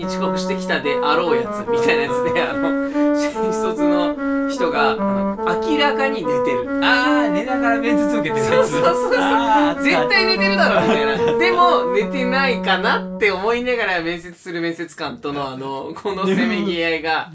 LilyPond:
\new Staff \with { instrumentName = "bassoon" } { \time 4/4 \tempo 4 = 145 fis2 b4 ais8 gis8 | ais4 b4 cis'4 d'4 | a4 d'4 cis'4 b8 a8 | g4 a2 b4 |
cis'4 d'4 cis'4 d'4 | a4 b4 cis'4 d'8 cis'8 | b8 a8 g4 a4 ais4 | b4 fis2. | }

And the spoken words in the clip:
に遅刻してきたであろうやつみたいなやつであの新卒の人があの明らかに寝てる。ああ寝ながら面接受けてるやつ。そうそうそうそう。絶対寝てるだろみたいな。でも寝てないかなって思いながら面接する面接官との あのこのせめぎ合いが。